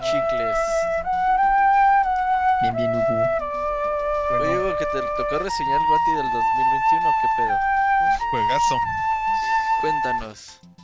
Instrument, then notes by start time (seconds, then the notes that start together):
flute
0.00 E5
1.04 F#5
1.37 G5
2.03 F#5
2.73 E5
3.39 D5
5.47 A#5
6.15 A5
7.48 G5
8.18 A#5
8.85 A5